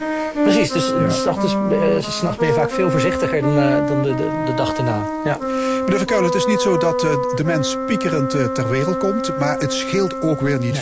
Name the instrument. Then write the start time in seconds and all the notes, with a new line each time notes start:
bassoon
0.00 D#4
0.34 D4
0.68 C4
1.35 G3
2.01 G#3
2.37 A#3
2.69 C4
3.40 D4
4.07 D#4
5.39 C4
6.06 B3
7.42 C4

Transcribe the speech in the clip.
Precies, dus, Ja. dus, 's ochtends, eh, 's s'nachts ben je vaak veel voorzichtiger dan, eh, dan de, de, de dag erna. Ja. Meneer Verkuilen, het is niet zo dat eh, de mens piekerend ter wereld komt, maar het scheelt ook weer niet Nee.